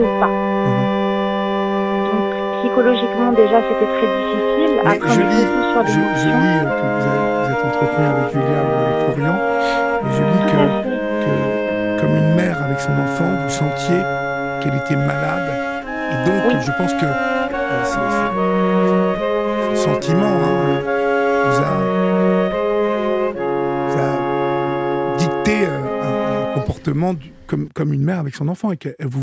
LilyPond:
<<
  \new Staff \with { instrumentName = "clarinet" } { \time 4/4 \tempo 4 = 72 d''1 | dis''2 f''4 g''4 | f''2 dis''4 f''4 | dis''4 c''2 f''4~ |
f''2. gis''4 | f''4 fis''8 f''8 dis''2 | cis''4 f''4 dis''2 | cis''2. dis''4 | }
  \new Staff \with { instrumentName = "saxophone" } { \time 4/4 b'1 | c''2 ais'2 | c''4 ais'8 gis'8 g'4 ais'4~ | ais'4 gis'2.~ |
gis'1~ | gis'4 cis''2 c''4 | gis'4 cis''2 c''4 | gis'1 | }
  \new Staff \with { instrumentName = "horn" } { \time 4/4 g'1~ | g'4 gis'4 f'4 dis'4~ | dis'4 d'4 ais4 cis'4 | ais4 dis'2 cis'4~ |
cis'2. dis'4 | cis'2 ais'4 gis'8 fis'8 | f'4 gis'4 ais'4 gis'8 fis'8 | f'2. c'4 | }
  \new Staff \with { instrumentName = "cello" } { \time 4/4 g1 | c'2 d'4 dis'4 | gis4 ais4 dis4 ais4 | g4 gis4 gis,4 cis4~ |
cis2 cis'4 c'4 | cis'8 c'8 ais8 gis8 fis4 gis4 | cis4 cis'4 fis4 gis4 | cis2. gis4 | }
>>